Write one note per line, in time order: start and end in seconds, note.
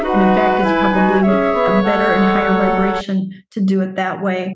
0.00 0.60 D#4
0.00 0.62 F#4
0.00 1.22 B4
0.00 0.64 F#5
0.61 0.90 E4
0.61 0.94 E4
0.61 1.22 G#5
0.90 1.20 D#4
0.90 1.24 F#4
1.22 1.53 C#4
1.22 1.82 G#4
1.22 3.01 C#5
1.22 1.81 E5
1.53 1.83 B3
1.82 2.13 A3
1.82 3.01 A4
1.82 3.01 F#5
2.13 2.43 G#3
2.44 3.01 F#3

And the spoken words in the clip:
And in fact, it's probably a better and higher vibration to do it that way